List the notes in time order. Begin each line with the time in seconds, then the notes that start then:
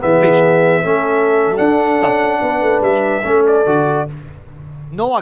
0.00 E3 B3 G#4 E5
0.83 A3 C#4 A4
1.55 D4 F#5
1.97 C#4
2.41 B3 B4
2.61 A3
2.81 G3 E5
3.23 A3 C#4 A4
3.47 D5
3.65 D3 F#4